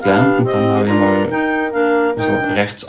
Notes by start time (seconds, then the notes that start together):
0.00 B3 D4 G4 F5
0.43 C4 D#5
0.85 D4 F4 A#4 A#5
1.29 D#4 G5
1.71 A#3 D4 F5
2.15 D#3 D#4 G5
2.38 D4